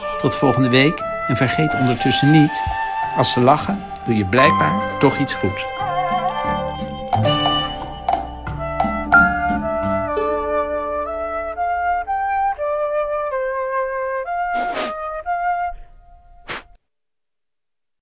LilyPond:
\new Staff \with { instrumentName = "flute" } { \time 4/4 \tempo 4 = 122 d''2 e''4 f''4 | g''4 a''2 g''4~ | g''1~ | g''1~ |
g''4. e''4 f''4 e''8~ | e''8 d''2 e''4 f''8~ | f''8 g''4 d''4. c''4~ | c''4 f''4 dis''4 f''4 | }